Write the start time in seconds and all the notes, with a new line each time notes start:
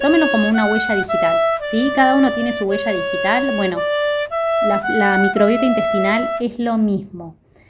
0.00 C#5
0.53 F#5
1.07 E5
1.59 D5
2.68 C#5
3.74 D5
4.30 E5
4.82 F#5
5.34 E5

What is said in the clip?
Tómenlo como una huella digital. ¿sí? Cada uno tiene su huella digital. Bueno, la, microbiota intestinal es lo mismo.